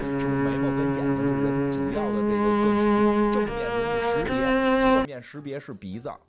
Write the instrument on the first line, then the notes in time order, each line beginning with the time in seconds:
cello
0.00 C#3
1.93 G#3
3.47 A#3
4.28 C4